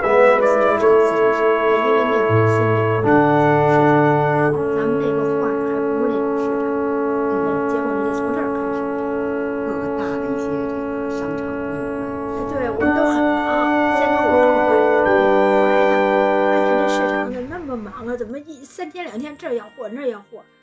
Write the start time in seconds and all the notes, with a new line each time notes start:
0.00 G#3 B3 B4 E5
0.41 E4 D5
0.80 A3 A4 C#5
2.28 A2
3.03 D3 D4 F#5
4.53 A3 C#4 E5
12.79 D4 F#5
13.90 C#4
14.29 B3 B4
14.67 A3
15.04 G3 G5